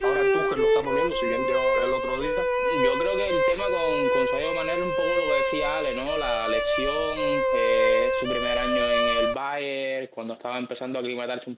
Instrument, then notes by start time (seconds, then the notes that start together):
violin
0.00 G4
0.56 A4
0.85 B4
1.10 C5
2.19 B4
3.27 C5
3.57 B4
4.40 C5
6.07 D5
7.16 C5
8.24 D5